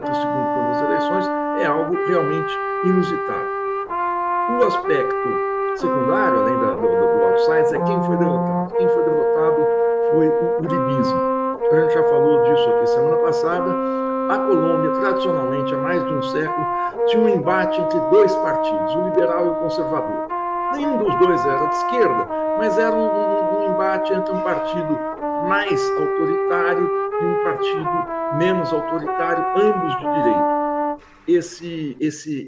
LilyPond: \new Staff \with { instrumentName = "trombone" } { \time 4/4 \tempo 4 = 62 d'2 g'2 | f'4 g'4 c'4 ais4 | f4 ais2 c'4 | ais2 c'2~ |
c'4 f'8 ais8 dis'2~ | dis'4 f'8 dis'16 f'4~ f'16 dis'4~ | dis'2 d'8 g'4. | gis'8 g'16 f'16 e'4 fis'4 d'4 | }